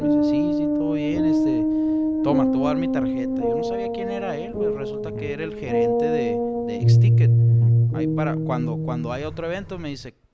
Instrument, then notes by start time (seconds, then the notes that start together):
tuba
0.00 D4
1.15 D#4
2.30 C4
3.40 A#3
4.53 G#3
5.67 A#3
6.80 A#2
7.91 D#3